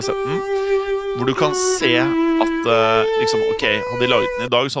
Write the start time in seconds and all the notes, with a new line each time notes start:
0.01 G4
1.36 F#4
1.80 E4
2.69 A4
3.60 B4